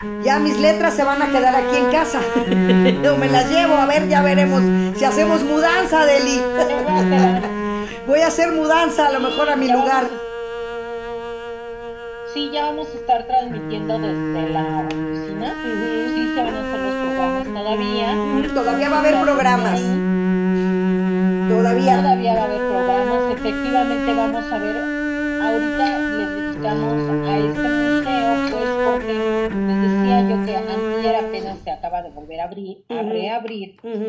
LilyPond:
\new Staff \with { instrumentName = "cello" } { \time 4/4 \tempo 4 = 61 gis4 cis'8 b8 ais8 fis8 cis8 cis'8 | fis4 gis8 ais8 b4 fis8 gis8 | ais1~ | ais4.~ ais16 dis2 dis'16~ |
dis'8. c'4 gis4 cis'4 fis16~ | fis2~ fis8. b4 cis'16~ | cis'8. d'2~ d'16 d4 | d'8 cis'8 b8 a8 g4 a4 | }